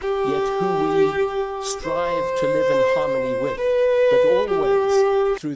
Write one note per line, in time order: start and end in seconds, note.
0.01 1.80 G4
1.82 3.57 C5
3.57 4.47 B4
4.47 5.36 G4